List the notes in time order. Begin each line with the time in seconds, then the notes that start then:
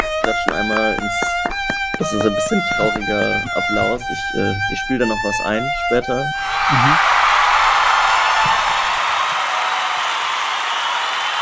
0.00 D#5
0.23 F5
0.52 G5
0.99 F5
1.49 G5
2.00 D#5
2.49 F5
3.00 G5
3.46 F5
4.00 G5
5.00 A5
5.53 F5
6.01 G5
7.49 A5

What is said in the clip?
klatscht schon einmal ins. Das ist ein bisschen trauriger Applaus. Ich, äh, ich spiele da noch was ein später. Mhm.